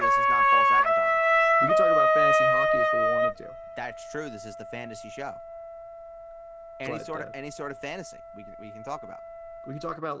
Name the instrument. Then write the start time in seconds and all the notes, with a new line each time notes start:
trumpet
0.00 C#5
0.84 E5
1.68 D#5
3.33 E5